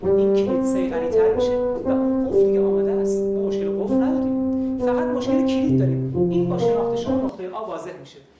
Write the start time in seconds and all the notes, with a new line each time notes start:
0.02 G3
0.46 C4
0.90 B3
1.10 A3
1.35 B3
1.84 C4
2.31 G3
3.88 C4
4.79 B3
5.25 C4
5.67 C3
6.15 F3
6.59 A#3
7.06 C4